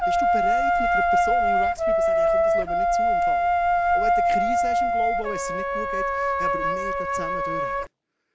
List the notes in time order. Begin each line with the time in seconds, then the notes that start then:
0.00 F5
1.77 E5
2.66 F5
5.23 C#5